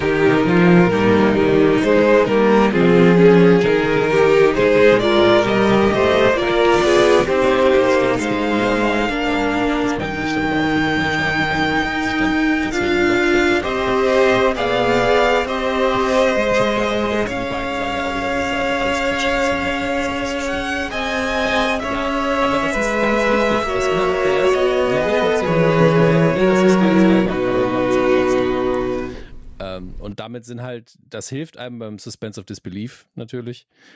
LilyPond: <<
  \new Staff \with { instrumentName = "violin" } { \time 4/4 \tempo 4 = 66 ais'2 c''8 ais'8 gis'4 | ais'4 c''8 d''8 dis''4 d''4 | c''4 f''2 g''4~ | g''2 f''4 dis''4 |
f''4 dis''2 f''4~ | f''2~ f''8 fis''8 gis''4 | e''2. dis''4 | cis''2 b'2 | }
  \new Staff \with { instrumentName = "violin" } { \time 4/4 g'8 f'8 dis'2 f'8 gis'8~ | gis'8 g'8 gis'8 ais'4 c''8 ais'8 gis'8 | g'4 c''4 ais'2~ | ais'2. c''4 |
d''4 c''2 cis''4~ | cis''2. dis''4 | cis''4 b'4 cis''4. b'8~ | b'4 ais'4 fis'2 | }
  \new Staff \with { instrumentName = "viola" } { \time 4/4 dis'4 ais8 g8 gis8 ais8 c'8 cis'8 | dis'4. f'8 g'4 f'4 | dis'2 d'4 dis'4~ | dis'2 f'4 g'4 |
gis'4 g'4 gis'2~ | gis'1~ | gis'2 fis'4. gis'16 a'16 | gis'4 fis'8 e'8 dis'2 | }
  \new Staff \with { instrumentName = "cello" } { \time 4/4 dis8 f8 g8 dis8 gis8 g8 f4 | dis4 gis4 g8 a8 ais8 b8 | c'8 ais8 gis4 ais4 dis4~ | dis4 dis'4 d'4 c'4 |
b4 c'4 gis4 cis'4~ | cis'2. c'4 | cis'4 gis4 ais4 b4 | e4 fis4 b,2 | }
>>